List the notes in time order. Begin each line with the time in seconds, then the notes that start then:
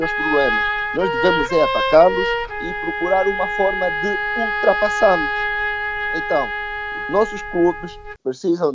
0.00 G#4
0.99 A#4
1.49 C5
1.98 A#4
2.48 G#4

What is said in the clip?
aos problemas. Nós devemos é atacá-los e procurar uma forma de ultrapassá-los. Então, os nossos clubes precisam